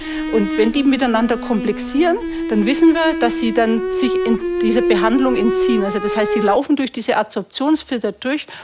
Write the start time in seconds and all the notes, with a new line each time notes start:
0.00 D#4
0.72 B3
2.20 E4
3.64 F#4
4.40 F4
5.12 F#4
5.84 G#4